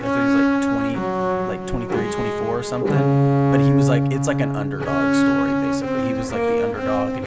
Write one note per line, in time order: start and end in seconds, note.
0.00 0.94 C#4
0.94 1.91 F#3
1.94 2.89 G#3
2.89 4.82 C#3
4.85 5.81 C#4
5.81 6.29 C4
6.30 6.76 A#3
6.76 7.24 C4